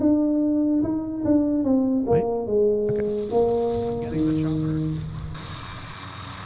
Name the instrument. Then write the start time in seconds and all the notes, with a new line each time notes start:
tuba
0.00 D4
0.83 D#4
1.24 D4
1.64 C4
2.06 A#3
2.46 G#3
3.31 A#3
4.11 D#3